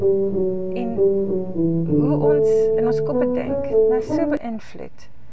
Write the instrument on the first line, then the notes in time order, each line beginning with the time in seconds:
tuba
0.00 G3
0.33 F#3
0.96 G3
1.28 F#3
1.54 E3
1.89 D3
2.20 A3
3.11 B3
3.47 C#4
3.70 A3
4.09 D4